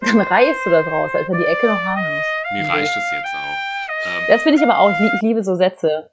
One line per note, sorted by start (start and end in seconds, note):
0.01 1.32 C5
1.32 1.96 D5
1.96 2.44 D#5
2.44 3.24 F5
3.24 3.88 G5
3.88 4.53 D#5
4.57 5.21 F5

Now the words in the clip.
Dann reißt du das raus. Da ist ja die Ecke noch harmlos. Mir Im reicht es jetzt auch. Ähm, Das finde ich aber auch. Ich, ich liebe so Sätze.